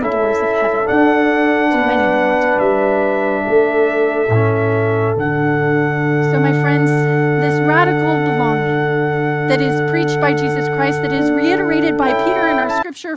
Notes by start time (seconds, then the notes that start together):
0.00 C#4 E4 A4 E5
0.85 D4 F#5
1.70 B3 B4
2.59 G3 E5
3.45 A3 A4
4.28 A2 C#4
5.15 D3 D4 F#5
11.15 D4
12.00 C#4 E4 G5
12.68 A5